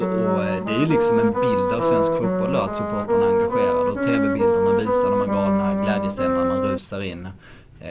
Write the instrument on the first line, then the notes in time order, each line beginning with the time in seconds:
bassoon
0.00 F#3
0.65 G#3
0.88 A#3
1.33 B3
1.77 E3
2.21 F#3
2.65 G#3
3.06 A#3
3.49 B3
3.94 C#4
4.38 A#3
4.84 B3
5.26 G3
6.16 C4